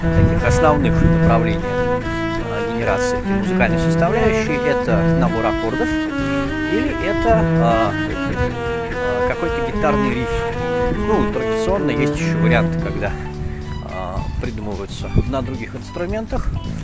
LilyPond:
\new Staff \with { instrumentName = "cello" } { \time 4/4 \tempo 4 = 148 e4 b4 e2 | b4 e'4 ais4 b4 | g8 fis8 e4 a4 b4 | e4 e'4 dis'4 cis'4 |
dis'4 e'4 e4 e'8 dis'8 | cis'8 b8 ais4 b4 ais4 | gis4 ais4 b4 gis4 | a4 d4 e2 | }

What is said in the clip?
таких основных направления а, генерации этой музыкальной составляющей. Это набор аккордов или это а, какой-то гитарный риф. Ну, традиционно есть еще варианты, когда придумываются на других инструментах